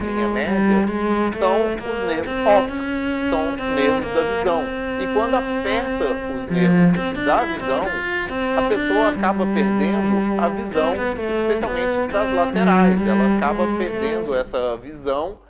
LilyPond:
\new Staff \with { instrumentName = "cello" } { \time 4/4 \tempo 4 = 134 gis4 g4 gis4 a4 | ais4 c'4 cis'2 | c'4 ais4 c'2~ | c'2~ c'8 f4 c'8 |
d'8 e'8 c'8 f'4 c'4 d'8~ | d'8 g2.~ g8 | c'8 b8 a4 b4 c'4 | fis4 g4 gis4 a4 | }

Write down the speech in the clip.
linha média são os nervos ópticos, são nervos da visão. E quando aperta os nervos da visão, a pessoa acaba perdendo a visão, especialmente das laterais. Ela acaba perdendo essa visão